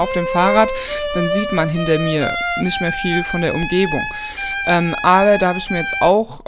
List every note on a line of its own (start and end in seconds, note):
0.00 0.86 C5
0.86 1.73 D5
1.74 2.18 D#5
2.20 2.63 F5
2.63 3.47 G5
3.47 4.34 G#5
4.36 4.78 G5
4.78 5.65 G#5
5.66 6.10 G5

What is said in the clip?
auf dem Fahrrad, dann sieht man hinter mir nicht mehr viel von der Umgebung. Ähm, aber da habe ich mir jetzt auch